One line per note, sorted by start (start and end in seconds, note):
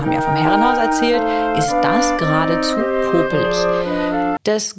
0.00 1.64 D#4
0.00 1.11 D#4
0.00 1.11 A#4
0.00 1.10 G5
1.10 1.66 A3
1.10 1.66 C5
1.10 2.19 F5
1.66 2.18 B3
1.66 2.20 D4
1.66 2.75 D5
2.18 3.27 C4
2.18 2.76 D#4
2.18 3.28 D#5
2.75 3.30 G4
2.75 3.84 C5
3.29 4.37 F3
3.29 3.84 G#4
3.29 3.84 D5
3.84 4.37 D4
3.84 4.11 B4
3.84 4.12 D#5
4.11 4.37 A4
4.11 4.37 F5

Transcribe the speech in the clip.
haben ja vom Herrenhaus erzählt, ist das geradezu popelig. Das